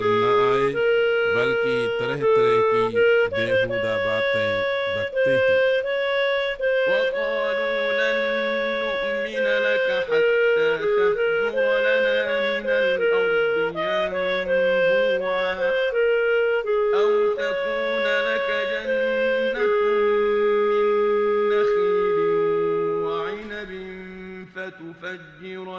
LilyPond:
\new Staff \with { instrumentName = "clarinet" } { \time 4/4 \tempo 4 = 82 gis'4 ais'2 a'4 | ais'8 cis''16 c''16 cis''2 c''4 | cis''4 c''8. cis''2~ cis''16~ | cis''8. c''4 ais'4 gis'8 ais'8 c''16~ |
c''8. cis''8 c''8 ais'4 dis''8 cis''8 c''16~ | c''8. cis''8 c''8 ais'4 gis'4 cis''16~ | cis''4.~ cis''16 c''4 gis'4~ gis'16~ | gis'1 | }